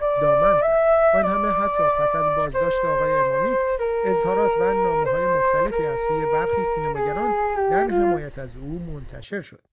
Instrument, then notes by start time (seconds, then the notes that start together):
flute
0.00 D5
0.62 E5
1.22 D5
2.53 C5
3.78 A#4
5.05 C5
5.70 A#4
6.94 G#4
7.56 G4
7.88 F4